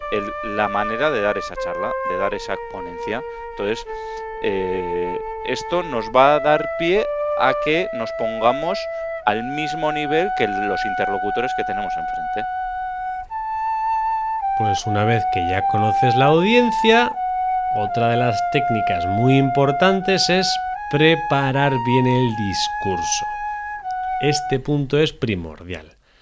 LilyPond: \new Staff \with { instrumentName = "flute" } { \time 4/4 \tempo 4 = 78 d''2 c''4 ais'4~ | ais'4 a'2. | e''4 d''4 e''2 | fis''1~ |
fis''4~ fis''16 a''4. g''8 fis''8.~ | fis''16 g''4 a''4 fis''4 f''8.~ | f''2 fis''4 gis''4 | ais''4 gis''2 fis''4 | }